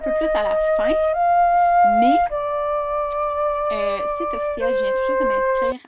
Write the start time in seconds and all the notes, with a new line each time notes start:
0.00 D#5
1.13 F5
2.29 D5
4.59 C5